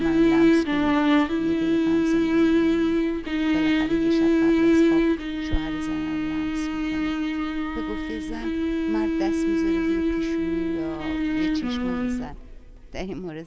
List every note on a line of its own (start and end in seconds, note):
0.00 0.65 E4
0.65 1.28 D4
1.28 3.22 E4
3.26 3.88 D#4
3.88 5.17 E4
5.18 8.41 D#4
8.42 10.99 E4
10.99 11.61 D#4
11.61 12.26 B3